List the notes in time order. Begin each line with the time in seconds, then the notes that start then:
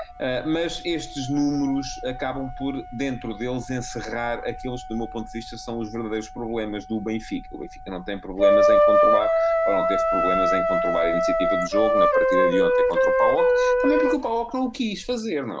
0.00 F#5
8.38 D5
9.19 E5
11.70 D5
12.12 C5
12.50 B4
12.94 C5
13.36 B4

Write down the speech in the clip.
Uh, mas estes números acabam por, dentro deles, encerrar aqueles que, do meu ponto de vista, são os verdadeiros problemas do Benfica. O Benfica não tem problemas em controlar, ou não teve problemas em controlar a iniciativa de jogo na partida de ontem contra o PAOC, também porque o PAOC não o quis fazer, não é?